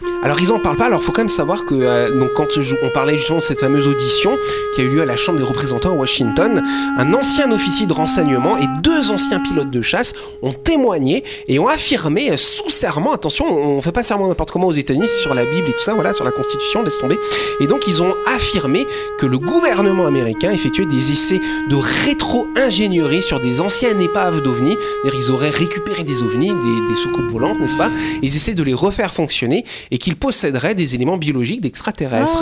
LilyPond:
\new Staff \with { instrumentName = "clarinet" } { \time 4/4 \tempo 4 = 68 f'2 gis'4 ais'4 | gis'2. cis'4~ | cis'4 c'4 cis'4 gis'4~ | gis'1~ |
gis'4 ais'4 gis'2~ | gis'2 f'4 dis'4~ | dis'2 ais'4 gis'4~ | gis'4. fis'8 f'4 dis'4 | }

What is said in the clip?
Alors ils en parlent pas. Alors faut quand même savoir que euh, donc quand on parlait justement de cette fameuse audition qui a eu lieu à la Chambre des représentants à Washington, un ancien officier de renseignement et deux anciens pilotes de chasse ont témoigné et ont affirmé euh, sous serment. Attention, on fait pas serment n'importe comment aux États-Unis, c'est sur la Bible et tout ça, voilà, sur la Constitution, laisse tomber. Et donc ils ont affirmé que le gouvernement américain effectuait des essais de rétro-ingénierie sur des anciennes épaves d'ovnis. C'est-à-dire ils auraient récupéré des ovnis, des, des soucoupes volantes, n'est-ce pas? Et Ils essaient de les refaire fonctionner et qu'ils posséderaient des éléments biologiques d'extraterrestres.